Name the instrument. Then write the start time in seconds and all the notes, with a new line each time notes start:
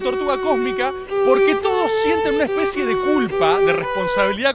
violin
0.00 F#4
1.09 G4
1.62 A4
2.46 G4
2.74 F#4
3.30 G4
3.81 B4